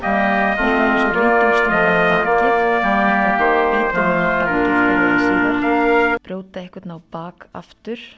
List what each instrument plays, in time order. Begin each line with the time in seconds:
0.00 bassoon G3, clarinet A#3, oboe G4, trumpet D#5
0.56 bassoon A3, clarinet C4, oboe F4
1.11 clarinet A#3, bassoon A#3, trumpet D5
1.68 clarinet F3, bassoon A3, trumpet D#5
2.23 clarinet A#3, bassoon A#3, trumpet D5
2.82 bassoon G3, oboe G4
3.37 bassoon D#3, trumpet C5
3.92 bassoon F3, clarinet A3, oboe F4
4.46 bassoon A#2, clarinet D4, trumpet A#4
5.61 bassoon A#3, oboe A#4, trumpet F5